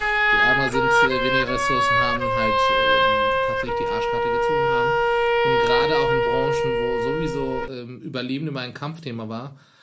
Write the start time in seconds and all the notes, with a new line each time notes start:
0.00 G#4
0.73 A#4
1.09 C5
1.46 C#5
2.20 C5
3.66 A#4